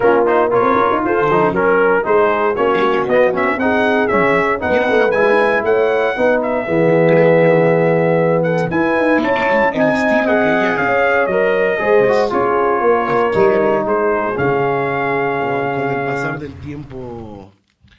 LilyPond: <<
  \new Staff \with { instrumentName = "trumpet" } { \time 4/4 \tempo 4 = 117 ais'8 c''8 cis''4 c''4 ais'4 | c''4 cis''4 dis''8 e''8 fis''4 | e''4 fis''4 gis''4 fis''4~ | fis''8 e''2.~ e''8~ |
e''8 fis''8 gis''4 a''4 gis''4 | fis''4 f''4 dis''2 | cis''2. c''4 | f''1 | }
  \new Staff \with { instrumentName = "horn" } { \time 4/4 f'4 ais'4 a'4 ais'4 | gis'4 fis'2 gis'4~ | gis'4 b'2 cis''4 | b'4 gis'2.~ |
gis'8 a'8 b'4 cis''4 dis''4~ | dis''4 cis''2 c''4 | gis'4 ais'2 gis'4~ | gis'1 | }
  \new Staff \with { instrumentName = "trombone" } { \time 4/4 cis'8 dis'8 f'4. dis'8 cis'4 | dis'4 cis'4 b8 cis'8 dis'4 | cis'4 dis'4 e'2 | dis'4 b2.~ |
b4 e'2 dis'4 | gis'2 ais'4 gis'8 fis'8 | f'2 dis'2 | cis'1 | }
  \new Staff \with { instrumentName = "tuba" } { \time 4/4 ais4~ ais16 c'16 cis'16 dis'16 f'8 f8 fis4 | gis4 ais4 b4 c'4 | cis'4 b8 a8 gis4 a4 | b4 e2.~ |
e4 e'8 dis'8 cis'4 c'4~ | c'4 cis'4 fis4 gis4 | cis'4 ais4 g4 gis4 | cis1 | }
>>